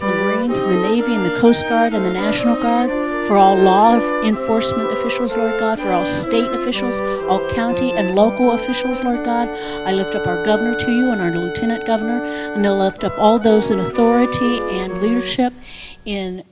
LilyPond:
<<
  \new Staff \with { instrumentName = "oboe" } { \time 4/4 \tempo 4 = 125 d''4 dis''4 f''4 g''4 | f''4 dis''4 d''4 c''4 | d''4 e''2 f''4 | g''4 e''4 d''4 c''4 |
a''4 g''2 fis''4~ | fis''1~ | fis''2. e''4 | fis''8 e''8 d''2 cis''4 | }
  \new Staff \with { instrumentName = "horn" } { \time 4/4 b'4 g'8 a'8 ais'2 | c''8 d''4 c''4 ais'8 a'4 | b'4 c''2. | d''4 c''4 b'4 c''4~ |
c''4 b'2 a'4~ | a'1~ | a'2. b'4 | fis'2 f'4 fis'4 | }
  \new Staff \with { instrumentName = "viola" } { \time 4/4 g'4 dis'4 d'4 dis'4~ | dis'8 d'8 dis'4 f'2~ | f'4 g'2 a'4 | d'4 e'8 f'8 g'2 |
f'8 e'8 d'2.~ | d'1~ | d'1 | cis'4 b4 gis4 ais4 | }
  \new Staff \with { instrumentName = "bassoon" } { \time 4/4 g4 c'4 ais4 dis'4 | a8 b8 c'4 d'4 dis'4 | d'4 c'4 b4 a4 | b4 c'4 g4 e4 |
f4 g8 a8 b8 c'8 d'4 | d1~ | d4 d'2 gis4 | ais4 b2 fis4 | }
>>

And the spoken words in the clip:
and the Marines and the Navy and the Coast Guard and the National Guard, for all law enforcement officials, Lord God, for all state officials, all county and local officials, Lord God. I lift up our governor to you and our lieutenant governor, and I lift up all those in authority and leadership in